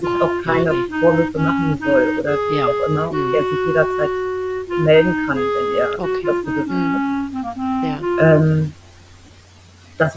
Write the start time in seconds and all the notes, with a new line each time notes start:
0.00 F4
0.44 F#4
0.66 F4
0.88 D#4
1.32 C#4
1.78 D#4
2.24 G#4
3.09 F#4
4.66 F4
4.89 D#4
5.32 G#4
6.00 F#4
6.21 F4
6.43 D#4
6.65 C#4
7.31 C4
7.42 A#3
7.54 C4
7.98 F4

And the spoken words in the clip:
sich Gott, auch keine nein. Vorwürfe machen soll oder wie ja. auch immer, mhm. er sich jederzeit melden kann, wenn er okay. das Bedürfnis mhm. hat. Ja. Ähm, das